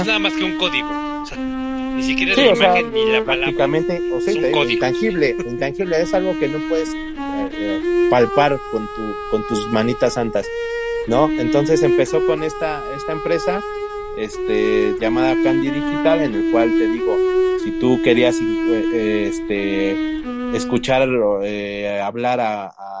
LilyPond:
\new Staff \with { instrumentName = "viola" } { \time 4/4 \tempo 4 = 92 dis'4 d'4 c'4. ais8~ | ais8 a8 f'2.~ | f'4 dis'2 cis'8 dis'8 | f'8 g'8 gis'2. |
ais'4 dis'4 f'8 fis'8 gis'4~ | gis'2 fis'4 e'4 | d'4 e'4 fis'4 e'4~ | e'2 dis'4 b4 | }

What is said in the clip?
es nada más que un código. O sea, ni siquiera es Sí, la sea, imagen ni la palabra. prácticamente, o sea, Es un digo, código. intangible, intangible, es algo que no puedes eh, eh, palpar con tu, con tus manitas santas, ¿no? Entonces empezó con esta, esta empresa, este, llamada Candy Digital, en el cual te digo, si tú querías eh, eh, este, escuchar eh, hablar a,